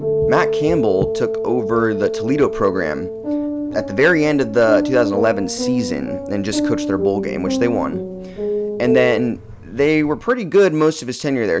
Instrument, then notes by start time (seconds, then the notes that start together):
tuba
0.00 A3
3.24 D4
3.71 C#4
4.65 D4
5.11 A#3
5.58 B3
6.04 C#4
6.52 D4
6.97 G3
7.44 C4
7.91 F#3
8.36 G#3
8.83 A3